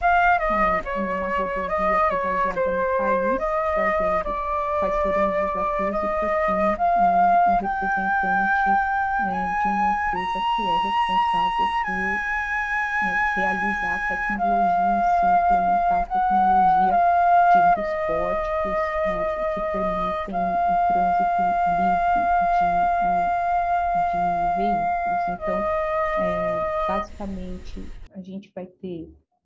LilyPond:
\new Staff \with { instrumentName = "flute" } { \time 4/4 \tempo 4 = 71 f''8 dis''8 cis''4 dis''8 cis''8 c''4 | dis''4 d''2 dis''4 | f''4 g''2 gis''4 | ais''2 gis''2~ |
gis''4 f''2 fis''4 | f''4 dis''2. | f''1~ | f''2 dis''2 | }